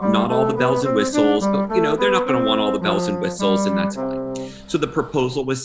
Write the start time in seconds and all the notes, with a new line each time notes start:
0.00 G3
0.27 A3
0.55 B3
0.83 C4
1.12 D4
1.40 G3
1.68 A3
1.97 B3
2.25 C4
2.80 F3
3.38 G3
3.94 C3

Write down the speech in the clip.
Not all the bells and whistles, but you know, they're not going to want all the bells and whistles, and that's fine. So the proposal was